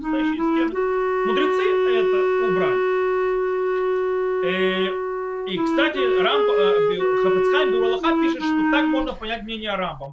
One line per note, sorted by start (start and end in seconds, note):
0.00 0.35 D#4
0.35 0.70 E4
0.71 5.54 F#4
5.54 5.89 E4
5.93 6.27 F#4
6.27 6.96 G#4
6.96 7.99 F#4
7.99 8.34 E4
8.37 9.06 D#4